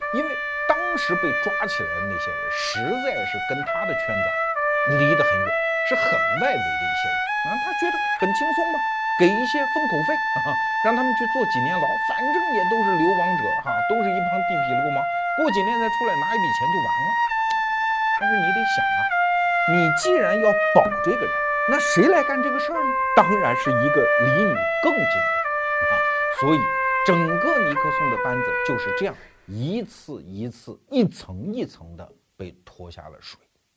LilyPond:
\new Staff \with { instrumentName = "trumpet" } { \time 4/4 \tempo 4 = 66 d''2. fis''4 | e''4 d''4 e''4 fis''4 | gis''4 a''2.~ | a''2. f''4~ |
f''4 ais''2 a''4 | g''4 f''4 dis''4 d''4~ | d''4 c''4 d''4 e''4 | d''4 c''4 d''8 c''8 b'4 | }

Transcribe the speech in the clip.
因为当时被抓起来的那些人，实在是跟他的圈子离得很远，是很外围的一些人啊。他觉得很轻松嘛。给一些封口费啊，让他们去坐几年牢，反正也都是流亡者哈，都是一帮地痞流氓，过几年再出来拿一笔钱就完了。但是你得想啊，你既然要保这个人，那谁来干这个事儿呢？当然是一个离你更近的人啊。所以整个尼克松的班子就是这样一次一次、一层一层的被拖下了水。